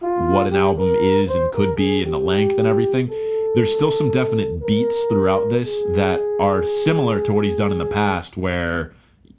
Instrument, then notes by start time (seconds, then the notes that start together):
horn
0.01 F4
0.50 G4
0.77 A#4
1.27 C5
1.53 A#4
1.76 G#4
2.04 G4
3.07 A4
4.60 A#4
5.63 G#4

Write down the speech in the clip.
what an album is and could be and the length and everything, there's still some definite beats throughout this that are similar to what he's done in the past, where,